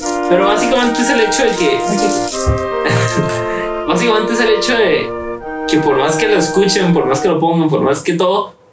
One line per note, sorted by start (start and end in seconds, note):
0.00 0.78 D4
0.00 0.78 F4
0.00 2.31 A#4
0.00 0.77 F5
0.78 1.93 D#4
0.78 1.53 D#4
0.78 1.56 G5
1.53 2.30 F4
1.53 2.30 F5
1.94 2.30 D4
2.30 2.69 C4
2.30 3.08 G4
2.30 3.83 C5
2.30 3.84 D#5
2.70 3.08 A#3
3.08 3.86 A3
3.08 5.39 F4
3.83 4.64 A#3
3.83 7.28 A#4
3.83 5.38 D5
4.64 5.40 A#2
5.39 7.28 D#3
5.39 7.28 D#4
5.39 6.93 G5
6.93 7.28 F#5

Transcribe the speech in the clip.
Pero básicamente es el hecho de que. Básicamente es el hecho de que por más que lo escuchen, por más que lo pongan, por más que todo,